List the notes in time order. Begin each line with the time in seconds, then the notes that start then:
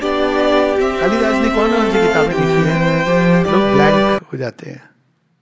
0.00 B3 D4 G4 D5
0.78 C4 E5
1.53 A3 A4
1.91 F5
2.30 E3 G4 G5
2.68 C5
3.05 F3 G4
3.44 G3 B4 D5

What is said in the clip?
कालिदास ने कौन कौन सी किताबें लिखी हैं? तो लोग ब्लैंक हो जाते हैं।